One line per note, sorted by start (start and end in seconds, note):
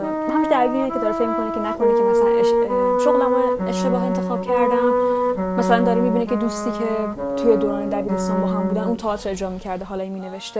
0.00 0.88 D#4
0.88 1.77 E4
1.78 2.67 A#3
2.67 3.56 B3
3.57 4.45 F#3
4.45 5.34 B3
5.35 6.25 F#3
6.26 7.15 G#3
7.15 8.05 C#3
8.06 8.96 F#3